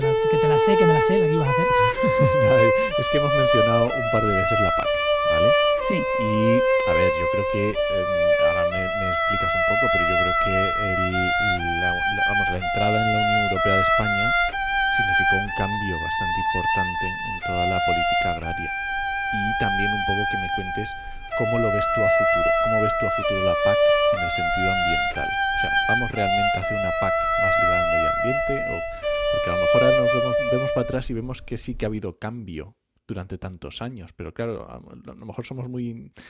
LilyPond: \new Staff \with { instrumentName = "violin" } { \time 4/4 \tempo 4 = 62 a'4. b'8 c''4 d''4 | e''4 d''4 c''2 | d''4 e''2~ e''8 f''8 | g''4 f''4 e''8 f''8 g''4 |
a''2 f''4 g''4~ | g''2 e''2 | d''4 f''4 g''4 f''8 e''8~ | e''2 d''2 | }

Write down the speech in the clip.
te la, sé, que me la sé, la que ibas a hacer. es que hemos mencionado un par de veces la PAC, ¿vale? Sí. Y, a ver, yo creo que, em, ahora me, explicas un poco, pero yo creo que vamos, la entrada en la Unión Europea de España significó un cambio bastante importante en toda la política agraria y también un poco que me cuentes cómo lo ves tú a futuro, cómo ves tú a futuro la PAC en el sentido ambiental. O sea, ¿vamos realmente hacia una PAC más ligada al medio ambiente? O, porque a lo mejor ahora nos vemos, vemos para atrás y vemos que sí que ha habido cambio durante tantos años, pero claro, a lo mejor somos muy...